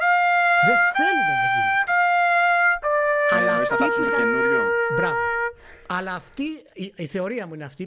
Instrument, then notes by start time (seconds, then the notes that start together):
trumpet
0.00 F5
0.94 G5
1.87 F5
2.82 D5
3.70 A#4